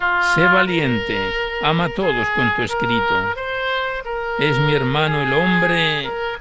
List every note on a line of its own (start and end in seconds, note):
0.00 0.66 F4
0.66 2.00 A#4
2.01 2.68 G#4
2.68 3.36 A#4
3.36 4.03 C5
4.04 5.06 A#4
5.06 6.03 G#4
6.03 6.37 A#4